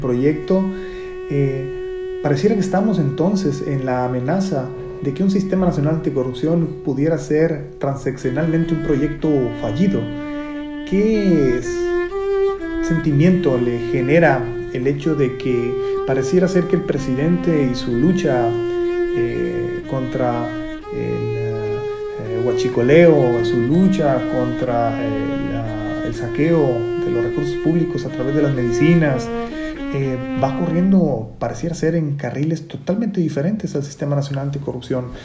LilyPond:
\new Staff \with { instrumentName = "viola" } { \time 4/4 \tempo 4 = 62 fis'1~ | fis'1~ | fis'8 e'4 d'2 e'8 | f'8 g'8 e'8 f'2 g'8~ |
g'4. c'4 f'4.~ | f'8 dis'4 gis'4. fis'8 f'8~ | f'8 dis'4 cis'4 dis'8 f'4~ | f'4 dis'8 f'8 ais8 dis'16 cis'16 c'4 | }